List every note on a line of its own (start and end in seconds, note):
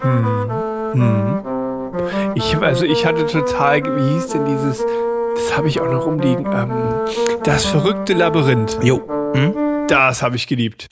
0.00 0.21 C4
0.21 0.45 B3
0.48 0.95 A3
0.98 1.43 G3
1.43 1.90 C3
1.92 2.11 F3
2.11 2.35 G3
2.37 2.61 A3
2.62 2.86 F3
2.86 3.32 A#3
3.32 3.80 B3
3.80 4.27 C4
4.27 4.75 A3
4.77 5.72 A#3
5.73 6.17 E3
6.17 6.41 F3
6.43 6.66 G3
6.67 7.14 A3
7.14 7.38 A#3
7.39 7.62 A3
7.62 8.09 G3
8.09 9.04 A3
9.07 9.53 D3
9.53 10.00 D4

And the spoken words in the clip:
Hm. Hm. Ich, also ich hatte total, wie hieß denn dieses, das habe ich auch noch rumliegen, ähm, das verrückte Labyrinth. Jo. Hm? Das habe ich geliebt.